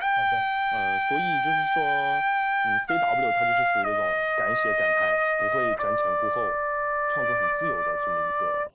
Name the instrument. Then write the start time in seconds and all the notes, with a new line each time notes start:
trumpet
0.00 G5
2.88 F5
3.84 D#5
5.78 D5